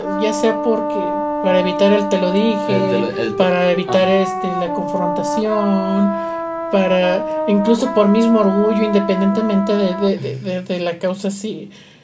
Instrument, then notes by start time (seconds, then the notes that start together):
trombone
0.00 D4
3.11 G4
3.87 F#4
4.65 D4
5.44 E4
7.01 D#4
7.81 E4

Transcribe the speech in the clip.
ya sea porque para evitar el te lo dije, El te lo- el- para evitar ah. este la confrontación, para incluso por mismo orgullo, independientemente de, de, de, de- de la causa, si,